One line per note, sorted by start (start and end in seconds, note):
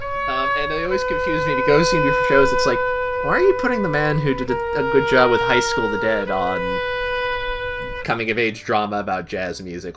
0.00 0.89 C#5
0.89 4.47 B4
4.47 6.26 A#4
6.26 8.05 B4